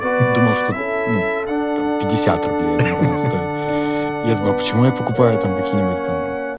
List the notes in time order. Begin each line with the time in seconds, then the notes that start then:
0.00 B3 F#4 B4 D5
0.71 C#4 E4 A4 E5
1.46 D4 F#5
2.93 D3
3.66 D4
4.39 B3 B4
5.10 A#3 C#4 C#5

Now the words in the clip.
думал, что, ну, там, 50 рублей один банан стоит. Я думаю, а почему я покупаю там какие-нибудь там